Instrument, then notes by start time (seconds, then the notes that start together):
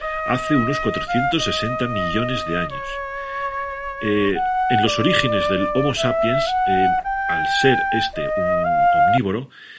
flute
0.00 D#5
1.07 F5
1.36 D#5
2.69 C#5
4.32 F#5
4.85 D5
5.96 E5
6.46 F#5
7.03 G5
8.13 D#5
8.64 F5